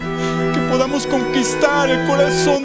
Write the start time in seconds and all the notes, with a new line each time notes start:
0.00 E3 B3 G4 E5
0.83 D#3 F#4 B4 F#5
1.70 E3 E4 G5
2.15 F#4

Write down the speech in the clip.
Que podamos conquistar el corazón